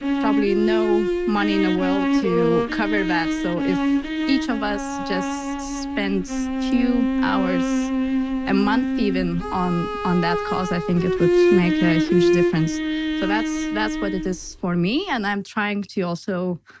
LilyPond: \new Staff \with { instrumentName = "viola" } { \time 4/4 \tempo 4 = 134 cis'4 f'2 dis'4 | cis'4 ais4 dis'2 | cis'4 dis'4 cis'2~ | cis'2 c'2~ |
c'1~ | c'4 gis'2.~ | gis'8 fis'8 f'4 dis'4 f'4 | dis'1 | }